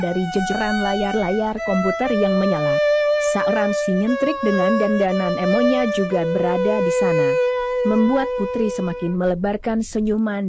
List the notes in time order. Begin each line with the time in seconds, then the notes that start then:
0.00 F#5
1.57 E5
2.04 D5
4.06 C#5
5.08 D5
6.10 B4